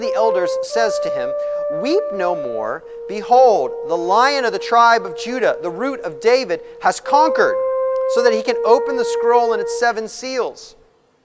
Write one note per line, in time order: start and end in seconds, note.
0.00 0.70 C5
0.70 2.81 D5
2.81 7.03 A#4
7.03 8.44 C5
8.45 9.86 A#4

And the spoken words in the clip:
the elders says to him, Weep no more. Behold, the lion of the tribe of Judah, the root of David, has conquered, so that he can open the scroll and its seven seals.